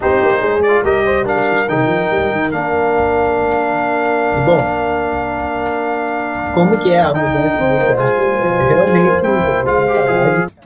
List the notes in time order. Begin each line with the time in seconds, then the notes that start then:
0.00 C4 D#4 G4 C5
0.22 A#3
0.39 G#3 G#4
0.62 F4 D5
0.83 G3 G4 A#4 D#5
1.05 C5
1.25 D4 A#4 F5
1.68 D#3 D#4 G5
1.87 F3
2.10 G3
2.31 D#3
2.51 A#3 D4 F5
7.13 D#4 G5
7.33 D4
7.57 C4 C5
7.78 A#3
7.96 G#3 F4 G#5
8.17 G3
8.42 F3
8.59 G3
8.81 G#3
9.05 A#3
9.22 C4 E4 G5
9.43 A#3
9.65 G#3 F4 F5
9.88 G4
10.06 F3 G#4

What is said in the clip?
é, aí você sustenta. Né? E, bom, como que é a mudança imediata, né? É realmente isso, é você parar de